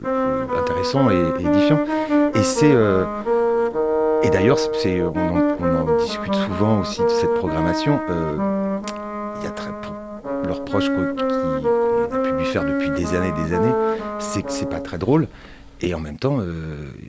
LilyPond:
\new Staff \with { instrumentName = "bassoon" } { \time 4/4 \tempo 4 = 129 c'4 b4 c'4 d'4 | dis'8 d'8 c'8 ais8 gis4 ais4 | dis2. dis'8 d'8 | c'8 ais8 gis8 g8 gis4 ais4 |
dis'2 g4 gis4~ | gis2 cis4 cis'4 | c'4 ais4 c'4 cis'4 | gis4 a4 gis4 cis4 | }